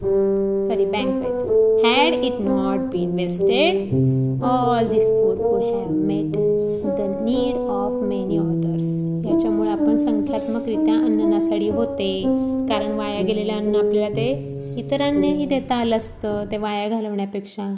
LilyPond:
\new Staff \with { instrumentName = "tuba" } { \time 4/4 \tempo 4 = 123 g2 c'8 b8 a4 | b4 c'4 f4 g4 | c4 c'8 ais8 a4 ais4 | dis4 gis4 cis'4 b4~ |
b4 e2 e'4 | d'4 cis'4 dis'4 e'4 | cis'4 c'4 cis'4 fis4 | gis4 cis2 fis4 | }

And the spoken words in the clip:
sorry banquet had it not been wasted all this food could have met the need of many others याच्यामुळे आपण संख्यात्मकरित्या अन्ननासाडी होते. कारण वाया गेलेलं अन्न आपल्याला ते इतरांनाही देता आलं असतं ते वाया घालवण्यापेक्षा.